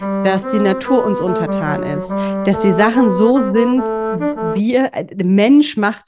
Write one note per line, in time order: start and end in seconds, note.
0.00 0.41 G3
0.41 0.83 C4
0.84 1.25 B3
1.25 1.46 A3
1.46 1.65 G3
1.65 2.07 F#3
2.08 2.50 G3
2.51 2.91 A3
2.91 3.33 B3
3.33 3.53 C4
3.53 3.74 B3
3.76 4.18 A3
4.19 4.35 D4
4.35 4.56 A3